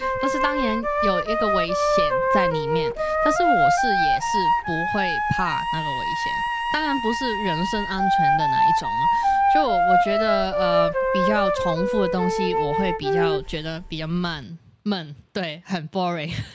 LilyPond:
\new Staff \with { instrumentName = "flute" } { \time 4/4 \tempo 4 = 143 c''2 d''4 dis''4 | d''4 c''4 ais'4 dis''4 | f''4 g''4 ais''4 gis''4~ | gis''4 ais''2.~ |
ais''2. g''4 | a''4 ais''4 g''4 f''4 | e''4 d''4 c''4 d''8 c''8 | b'4 a'2 g'4 | }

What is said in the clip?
但是当然有一个危险在里面，但是我是也是不会怕那个危险，当然不是人身安全的那一种啊 就我觉得呃比较重复的东西，我会比较觉得比较闷闷，对，很 boring，